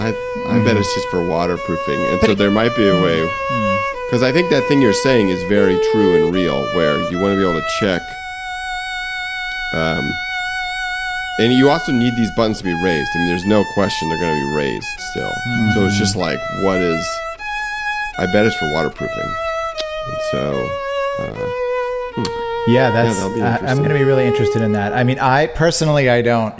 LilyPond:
\new Staff \with { instrumentName = "violin" } { \time 4/4 \tempo 4 = 76 b'2 cis''4 d''4 | cis''4 b'2 a'4 | d''4 e''4 fis''2~ | fis''1 |
gis''4 a''4.~ a''16 gis''16 fis''4~ | fis''8 e''4. gis''4 fis''4 | e''4 dis''4 cis''4 b'4 | ais'2 gis'2 | }